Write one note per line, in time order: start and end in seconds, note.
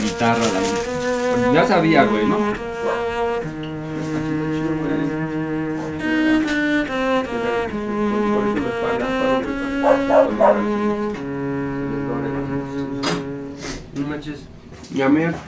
0.00 0.85 A#3
0.85 1.69 B3
1.69 2.55 G#3
2.55 3.41 A#3
3.43 5.99 D#3
5.99 6.42 D#4
6.43 6.86 D4
6.88 7.25 C4
7.25 7.68 A#3
7.71 8.57 G#3
8.58 9.00 A#3
9.00 9.43 C4
9.43 10.29 C#4
10.29 11.14 G#3
11.14 13.71 C#3